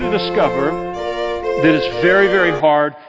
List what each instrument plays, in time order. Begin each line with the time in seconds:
0.00 tuba F3, saxophone F4, viola A4, violin C5
0.93 tuba A#3, viola A#4, violin D5
1.41 tuba A3, viola C5, violin C5
1.90 tuba A#3, viola A#4, violin D5
2.38 viola G#4